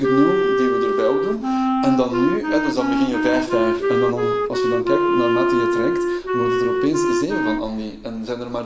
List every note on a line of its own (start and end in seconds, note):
0.00 1.38 G4
1.38 2.07 C4
2.10 2.39 F4
2.39 2.74 D#4
2.75 3.09 C#4
3.09 3.44 D#4
3.47 3.79 F4
3.79 4.13 G4
4.14 4.49 G#4
4.49 4.83 F#4
4.83 6.21 F4
6.24 6.90 F#4
6.90 7.24 F4
7.26 7.60 D#4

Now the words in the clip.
het noem, die we erbij ook doen. En dan nu, hè, dus dan begin je 5-5. En dan, dan, als je dan kijkt, naarmate je trekt, wordt het er opeens 7 van Andy. En zijn er maar